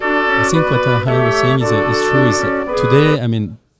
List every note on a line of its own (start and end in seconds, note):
0.00 0.27 D4
0.00 1.06 F#4
0.00 0.52 A4
0.00 1.03 D5
0.27 0.52 C#4
0.52 1.05 B3
0.52 1.05 B4
1.05 1.58 A3
1.05 1.60 G4
1.05 1.59 C#5
1.05 1.58 E5
1.59 2.11 D3
1.59 2.66 F#4
1.59 2.65 A4
1.59 3.16 D5
2.11 2.37 D4
2.38 2.64 C#4
2.66 3.16 B3
2.66 3.16 G#4
2.66 3.16 B4